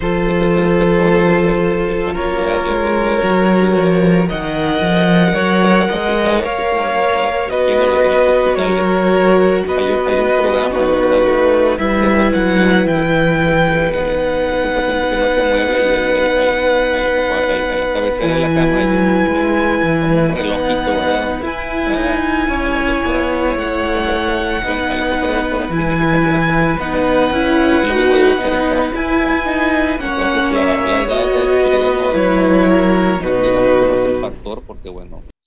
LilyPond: <<
  \new Staff \with { instrumentName = "violin" } { \time 4/4 \tempo 4 = 56 c''2 cis''2 | fis''2 f''4 dis''4 | cis''4 dis''4 b'4 e''8 fis''8 | g''4 fis''2.~ |
fis''4 gis''2 fis''4 | gis''2 fis''2 | gis''4 fis''2 gis''4 | fis''8 e''8 dis''4 cis''4 b'4 | }
  \new Staff \with { instrumentName = "violin" } { \time 4/4 a'2 ais'2 | dis''4 cis''8 dis''8 cis''4 b'4 | ais'4 b'4 fis'4 b'4~ | b'1~ |
b'1~ | b'4 cis''2 b'4~ | b'1 | cis''4. b'4 ais'8 fis'4 | }
  \new Staff \with { instrumentName = "viola" } { \time 4/4 f'2. fis'4 | ais'2. fis'4~ | fis'2 dis'4 e'4~ | e'4 dis'2.~ |
dis'4 e'2 dis'4 | e'2. dis'4 | e'4 dis'8 e'8 fis'8 dis'8 e'8 dis'8 | cis'4 fis'4 e'4 dis'4 | }
  \new Staff \with { instrumentName = "cello" } { \time 4/4 f2 ais8 gis8 fis8 f8 | dis8 f8 fis8 gis8 ais4 b4 | fis4 b4. a8 g8 fis8 | e4 b2.~ |
b4 e8 fis8 gis8 e8 b4 | e'8 dis'8 cis'8 b8 a4 b4 | e4 b8 cis'8 dis'8 b8 e'4 | ais4 b4 fis4 b,4 | }
>>